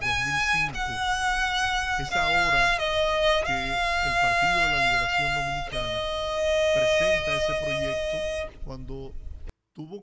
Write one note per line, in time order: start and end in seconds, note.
0.00 0.69 G#5
0.74 2.10 F#5
2.10 2.78 F5
2.78 3.45 D#5
3.45 5.69 F5
5.71 8.47 D#5